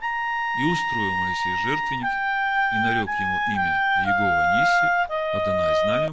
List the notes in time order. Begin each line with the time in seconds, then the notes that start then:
0.00 A#5
2.02 G5
3.05 G#5
3.55 G5
4.05 F5
5.08 D#5